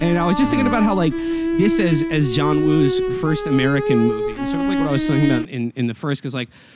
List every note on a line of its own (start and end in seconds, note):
0.00 1.09 D4
1.10 2.19 E4
2.21 3.25 F#4
3.25 4.34 G#4
4.36 4.88 C#4
4.88 5.43 D#4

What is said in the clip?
and i was just thinking mm-hmm. about how like this as as john woo's first american movie and sort of like what i was talking about in in the first because like